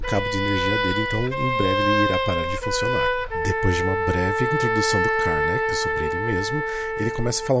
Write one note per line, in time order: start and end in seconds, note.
0.03 1.30 B4
1.30 2.61 C5
2.61 3.26 B4
3.30 7.51 A4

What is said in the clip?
cabo de energia dele, então em breve ele irá parar de funcionar. Depois de uma breve introdução do Karnak sobre ele mesmo, ele começa a falar